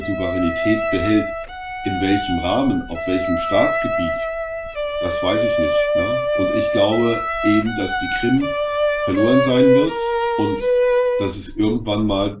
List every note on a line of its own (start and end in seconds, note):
0.00 1.46 E5
1.48 2.94 F#5
2.94 4.75 E5
4.75 6.91 D5
6.91 7.64 E5
7.66 8.39 F#5
8.41 9.14 D5
9.15 9.50 C#5
9.50 9.87 B4
9.87 10.60 A#4
10.60 11.33 B4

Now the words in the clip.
Souveränität behält. In welchem Rahmen, auf welchem Staatsgebiet, das weiß ich nicht. Ja? Und ich glaube eben, dass die Krim verloren sein wird und dass es irgendwann mal,